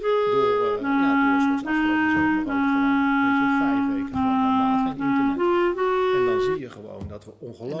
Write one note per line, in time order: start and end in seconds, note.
0.00 0.80 G#4
0.80 1.62 C#4
1.63 2.45 D#4
2.45 4.09 C#4
4.11 4.94 C4
4.96 5.36 C#4
5.36 5.74 F4
5.74 6.56 F#4